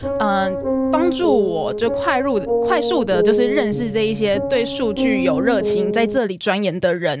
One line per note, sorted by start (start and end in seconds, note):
0.01 0.63 C#4
0.63 1.21 C4
1.21 1.83 G#3
1.86 2.46 C#4
2.46 3.08 A#3
3.12 3.71 G#3
3.71 4.33 C#3
4.34 4.95 C#4
4.97 5.58 C4
5.58 6.18 G#3